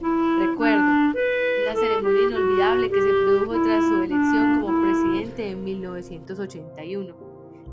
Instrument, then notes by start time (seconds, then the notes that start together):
clarinet
0.00 E4
0.57 D4
1.14 B4
1.73 A4
2.02 G4
2.32 F#4
2.89 G4
3.50 E4
4.07 D4
4.63 E4